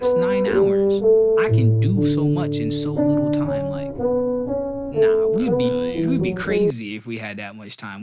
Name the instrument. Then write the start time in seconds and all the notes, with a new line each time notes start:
tuba
0.01 B3
0.52 G3
1.01 A3
1.48 A2
1.95 D3
2.96 D4
3.44 C#4
3.98 B3
4.47 C#4
4.94 A3
5.46 B3
5.94 E3
6.19 F#3
6.47 G#3